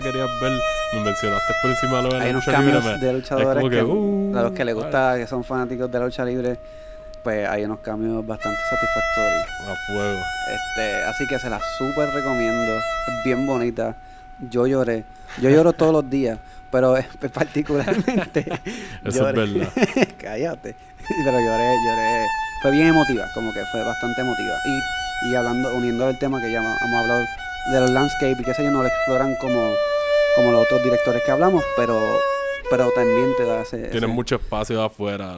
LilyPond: \new Staff \with { instrumentName = "violin" } { \time 4/4 \tempo 4 = 57 dis''4 e''4 fis''4 dis''4~ | dis''1 | e''4 fis''2 e''4~ | e''4 fis''2.~ |
fis''1 | a''4. g''8 fis''2~ | fis''4 g''4 fis''4 e''4 | d''2 cis''4 b'4 | }